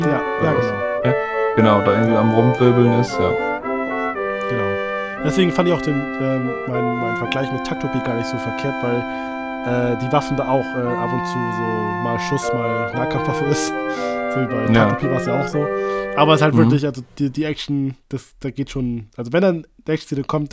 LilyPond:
<<
  \new Staff \with { instrumentName = "trumpet" } { \time 4/4 \tempo 4 = 116 d''2 e''4 fis''4 | g''2 f''4 e''4 | d''2 e''2~ | e''4 f''4 g''2~ |
g''1~ | g''4 a''2. | f''4 g''2 f''4 | dis''8 d''8 dis''8 f''8 d''2 | }
  \new Staff \with { instrumentName = "horn" } { \time 4/4 a'4 b'8 d''4 cis''8 d''4~ | d''8 c''8 b'4 a'4 g'8 a'8 | b'2 c''2~ | c''1~ |
c''1~ | c''1 | d''4 ais'4. c''8 d''4 | c''8 b'8 c''8 d''8 b'2 | }
  \new Staff \with { instrumentName = "trombone" } { \time 4/4 fis'2 a'2 | d'4 e'8 d'8 c'8 d'8 e'8 fis'8 | g'1~ | g'4 f'2 e'4~ |
e'1~ | e'4 f'2.~ | f'4 dis'8 f'8 g'2~ | g'8 f'8 g'8 gis'8 g'2 | }
  \new Staff \with { instrumentName = "tuba" } { \time 4/4 d'8 cis'8 b4 a4 d'8 c'8 | b8 a8 g4 a8 b8 c'4 | g2 c'2~ | c'8 ais8 a8 f8 c'2~ |
c'1~ | c'4 f2. | ais4 dis4 dis'4 b4 | c'4 f4 g2 | }
>>